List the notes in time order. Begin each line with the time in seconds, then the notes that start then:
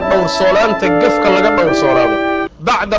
0.00 C#4 E4 E5 A5
0.80 D4 A4 D5 F5
1.66 E4 G4 G5